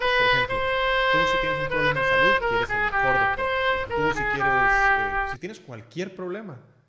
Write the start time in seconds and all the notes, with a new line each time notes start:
0.00 B4
0.48 C5
1.70 B4
1.94 C5
2.41 A#4
2.69 G#4
2.91 G4
3.37 C5
3.89 A#4
4.15 G#4
4.39 G4